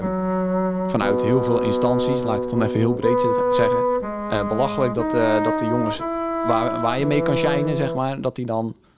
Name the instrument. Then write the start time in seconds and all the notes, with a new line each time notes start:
bassoon
0.00 F#3
0.98 B2
3.00 B3
4.01 G#3
4.96 D#4
5.99 E4
6.98 E3